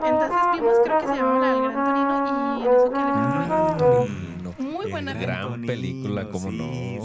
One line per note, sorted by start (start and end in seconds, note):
0.00 0.29 D#4
0.29 0.58 F4
0.59 0.88 A#3
0.88 1.03 D#4
1.03 1.16 C#4
1.16 1.73 C4
1.73 2.59 C#4
2.63 2.91 B3
2.91 3.48 C#4
3.48 3.77 D#4
3.77 4.05 B3